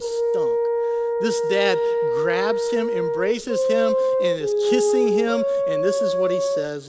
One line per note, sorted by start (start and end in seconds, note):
0.00 3.46 A#4
3.47 4.39 C5
4.39 5.27 G#4
5.27 6.65 C#5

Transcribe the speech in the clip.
stunk. This dad grabs him, embraces him, and is kissing him. And this is what he says